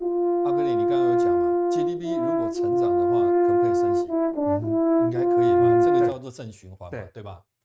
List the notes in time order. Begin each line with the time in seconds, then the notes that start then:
0.00 F4
2.03 E4
2.54 F4
4.07 E4
4.35 D4
4.62 E4
5.13 F4